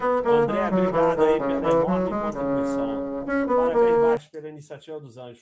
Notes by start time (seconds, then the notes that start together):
0.00 B3
0.24 A#3
0.47 G#3
0.70 F#3
0.91 E3
1.16 D#3
1.38 C#3
1.62 E3
1.86 F#3
2.09 G#3
2.33 C#3
3.26 C#4
3.47 B3
3.73 A#3